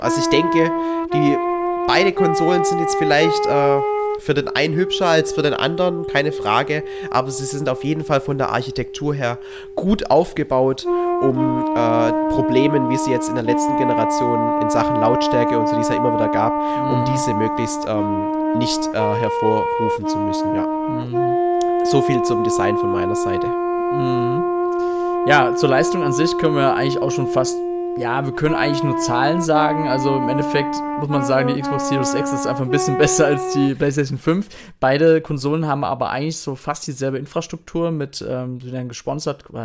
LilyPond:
\new Staff \with { instrumentName = "saxophone" } { \time 4/4 \tempo 4 = 57 e'4 f'4 g'4 gis'4 | g'1~ | g'2~ g'16 f'8 dis'4~ dis'16~ | dis'8. d'2.~ d'16~ |
d'4 dis'4 ais'4 dis'4 | f'1~ | f'2. e'4 | d'4. cis'16 b16 cis'4 fis'4 | }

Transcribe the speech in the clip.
Also ich denke, die beide Konsolen sind jetzt vielleicht äh, für den einen hübscher als für den anderen, keine Frage, aber sie sind auf jeden Fall von der Architektur her gut aufgebaut, um äh, Problemen, wie es jetzt in der letzten Generation in Sachen Lautstärke und so, die es ja immer wieder gab, mhm. um diese möglichst ähm, nicht äh, hervorrufen zu müssen, ja. Mhm. So viel zum Design von meiner Seite. Mhm. Ja, zur Leistung an sich können wir eigentlich auch schon fast ja, wir können eigentlich nur Zahlen sagen. Also im Endeffekt muss man sagen, die Xbox Series X ist einfach ein bisschen besser als die PlayStation 5. Beide Konsolen haben aber eigentlich so fast dieselbe Infrastruktur mit, ähm, sind dann gesponsert,